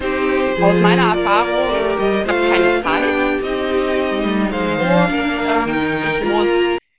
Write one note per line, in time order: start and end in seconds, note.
0.00 0.56 C4
0.00 0.55 D#4
0.00 0.55 G4
0.00 1.12 C5
0.55 1.13 F3
0.55 1.70 F4
0.55 1.12 G#4
1.12 1.68 A#3
1.12 2.24 A#4
1.12 1.97 D5
1.68 1.97 A3
1.68 2.25 G4
1.98 2.25 G3
1.98 2.27 D#5
2.24 2.82 A3
2.24 2.82 F4
2.24 2.80 C5
2.24 2.83 F5
2.82 3.38 B3
2.82 3.41 D4
2.82 4.51 G4
2.82 3.39 G5
3.41 4.23 C4
3.41 5.08 D#4
3.41 4.51 D#5
4.23 4.51 G3
4.51 4.80 G#3
4.51 5.07 C5
4.51 5.64 F5
4.80 5.09 F3
5.08 5.65 A#3
5.08 5.65 D4
5.08 6.78 A#4
5.65 6.21 D#3
5.65 6.21 D#4
5.65 6.23 G5
6.21 6.78 A#3
6.21 6.78 F4
6.21 6.78 A#5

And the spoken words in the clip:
aus meiner Erfahrung, ich habe keine Zeit mm. und ähm, ich muss.